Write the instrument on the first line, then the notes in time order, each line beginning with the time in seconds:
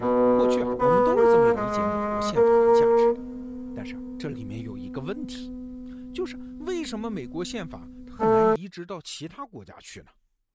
bassoon
0.00 B2
0.79 B3
1.15 A#3
1.55 G#3
2.34 A#3
3.12 B3
8.18 A3